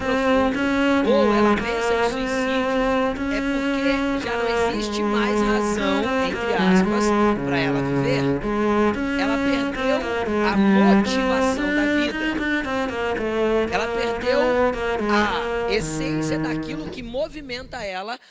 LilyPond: \new Staff \with { instrumentName = "cello" } { \time 4/4 \tempo 4 = 114 c'4 cis'4 gis4 ais4 | c'2 cis'2 | ais4 gis2 cis'8 c'8 | ais8 fis8 gis4 cis2 |
gis4 cis'4. c'8 ais8 gis8 | g4 c'4 d'4 dis'8 d'8 | c'8 ais8 a4 ais4 b4 | ais8 gis8 ais4 dis2 | }